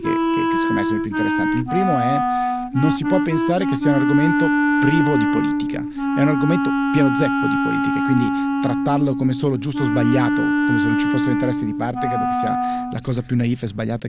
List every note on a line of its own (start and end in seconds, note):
0.00 1.08 E4
1.08 1.62 D#4
1.64 2.71 B3
2.71 2.98 C#4
3.00 3.27 D4
3.27 3.54 E4
3.54 3.78 C#4
3.78 5.93 D4
5.93 9.71 C#4
9.72 11.88 D4
11.91 12.99 B3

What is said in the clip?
che, che, che secondo me sono i più interessanti il primo è non si può pensare che sia un argomento privo di politica. È un argomento pieno zeppo di politiche, quindi trattarlo come solo giusto o sbagliato, come se non ci fossero interessi di parte, credo che sia la cosa più naif e sbagliata